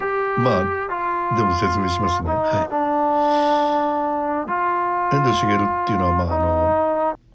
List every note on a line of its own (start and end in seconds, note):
0.00 0.89 G4
0.90 2.24 F4
2.26 2.69 D#4
2.69 4.47 D4
4.47 6.26 F4
6.29 7.15 D#4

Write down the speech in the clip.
まあでも説明しますね。はい。遠藤茂っていうのはまああの